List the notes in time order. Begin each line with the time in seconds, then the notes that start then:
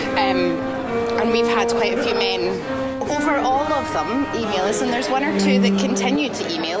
0.00 C4
0.86 A#3
2.62 C4
3.08 D4
3.55 D#4
4.42 G#3
5.28 G3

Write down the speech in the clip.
Um, and we've had quite a few men. Over all of them email us, and there's one or two that continue to email.